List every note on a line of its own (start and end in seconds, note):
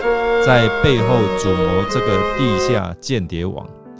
0.00 0.48 A#3
0.00 1.88 A#4
0.00 1.86 C#5
0.00 0.92 F5
0.48 0.94 G#3
0.96 1.42 F#3
0.96 2.78 D#5
1.42 1.87 D#3
1.87 2.78 G#3
1.87 2.32 G#4
1.87 2.78 C5
2.32 2.78 F#4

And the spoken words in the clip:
在背后主谋这个地下间谍网，